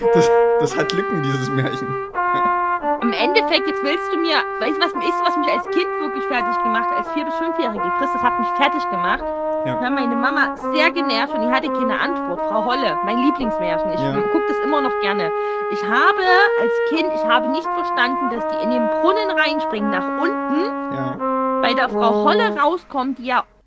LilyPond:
\new Staff \with { instrumentName = "trombone" } { \time 4/4 \tempo 4 = 85 ais4 g'2 f'4 | d'16 g'16 d'8 g'2 f'4 | g'4 f'4 e'4 f'4~ | f'4 dis'4 cis'4 c'8 cis'8 |
dis'8 c'8 cis'8 dis'8 f'4 dis'4 | gis'2. ais'4 | dis'4 f'4 dis'2 | cis'2 c'4 gis4 | }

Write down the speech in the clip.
Das, das hat Lücken, dieses Märchen. Im Endeffekt, jetzt willst du mir, weißt du, was ist, was mich als Kind wirklich fertig gemacht hat, als vier- bis fünfjährige? Chris, das hat mich fertig gemacht. Ja. Hat meine Mama sehr genervt und die hatte keine Antwort. Frau Holle, mein Lieblingsmärchen. Ich Ja. gucke das immer noch gerne. Ich habe als Kind, ich habe nicht verstanden, dass die in den Brunnen reinspringen, nach unten, Ja. bei der Frau Holle rauskommt, die ja